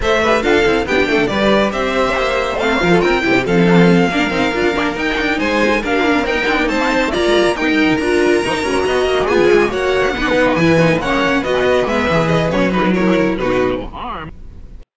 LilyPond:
<<
  \new Staff \with { instrumentName = "violin" } { \time 4/4 \tempo 4 = 139 e''4 f''4 g''4 d''4 | e''2 f''4 g''4 | f''2.~ f''8 g''8~ | g''8 gis''4 f''4 g''4 a''8~ |
a''8 ais''4 g''4 ais''4.~ | ais''4. gis''4 fis''4.~ | fis''8 gis''4 fis''4 dis''4 e''8~ | e''8 dis''8 cis''8 b'8 cis''4 b'4 | }
  \new Staff \with { instrumentName = "violin" } { \time 4/4 c''8 b'8 a'4 g'8 a'8 b'4 | c''2~ c''8 ais'16 a'16 ais'8 g'8 | a'4. ais'2~ ais'8~ | ais'8 c''4 ais'2 c''8~ |
c''8 d''4 ais'2~ ais'8~ | ais'8 dis''4 gis'4 cis''4 b'8~ | b'4. cis''4 b'4.~ | b'2 ais'4 fis'4 | }
  \new Staff \with { instrumentName = "viola" } { \time 4/4 a'8 g'8 f'8 e'8 d'4 g'4~ | g'2 c'8 f'4 e'8 | c'4. d'8 dis'8 f'8 d'8 dis'8~ | dis'4. d'4 dis'4.~ |
dis'8 f'4 dis'4 f'4 dis'8 | fis'4. f'4 fis'4 dis'8~ | dis'8 e'8 dis'8 cis'4 fis'4 b8 | gis'4 cis'8 dis'8 e'4 dis'4 | }
  \new Staff \with { instrumentName = "cello" } { \time 4/4 a4 d'8 c'8 b8 a8 g4 | c'4 ais4 a8 f8 c'8 c8 | f4. ais8 c'8 d'8 ais8 dis'8 | d'8 gis4 ais4 dis'8 d'8 c'8~ |
c'8 ais4 dis'4 d'4 dis'8 | cis'8 b8 ais8 b8 gis8 ais4 b8~ | b8 e4 ais4 b4 gis8 | e4 fis2 b,4 | }
>>